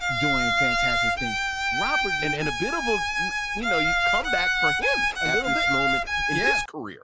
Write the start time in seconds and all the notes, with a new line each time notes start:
0.00 F5
1.16 G5
2.40 G#5
3.62 F5
4.24 F#5
4.82 G#5
5.15 F#5
5.44 F5
6.06 G#5